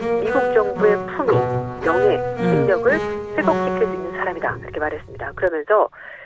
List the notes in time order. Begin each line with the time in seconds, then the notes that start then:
0.00 A#3
0.28 B3
0.76 F#3
1.30 B2
1.84 B3
2.36 A#3
2.90 G#3
3.41 F#3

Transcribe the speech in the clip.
미국 정부의 품위, 명예, 음. 능력을 음. 회복시킬 수 있는 사람이다 이렇게 말했습니다. 그러면서